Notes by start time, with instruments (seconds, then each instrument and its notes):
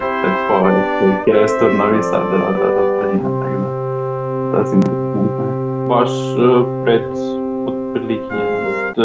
0.00 tuba C4, trombone E4, horn G4, trumpet C5
0.62 tuba B3, trombone D4, trumpet D5
1.25 tuba A3, trombone C4, horn C5
1.31 trumpet E5
1.59 tuba G3
1.90 tuba F3, horn A4, trumpet D5
2.52 tuba G3, trombone B3, horn G4
3.19 tuba C3, trombone C4, trumpet E5
7.03 tuba C4
8.29 tuba G#3, horn G#4, trumpet F5
8.61 tuba G3, horn A#4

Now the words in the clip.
tak povedz, restor Nový Sad rozpadina, takže to je interesantné. Baš pred otprilike, neviem,